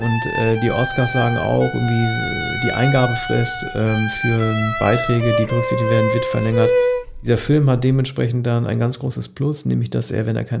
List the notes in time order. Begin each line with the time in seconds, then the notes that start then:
0.00 A5
0.54 G5
1.59 F#5
3.85 G5
4.39 E5
5.20 D5
5.47 C5
6.51 B4